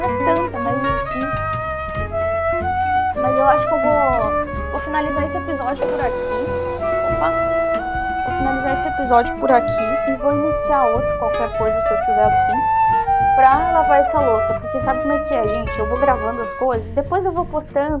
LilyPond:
\new Staff \with { instrumentName = "flute" } { \time 4/4 \tempo 4 = 115 b'4 cis''4 dis''2 | e''4 fis''4 d''4 e''4 | d''8 cis''2~ cis''8 b'4~ | b'4 e''2 fis''4~ |
fis''2 e''4. d''8~ | d''2 e''4 fis''4 | a''4 g''4 fis''4 e''4 | dis''2 cis''2 | }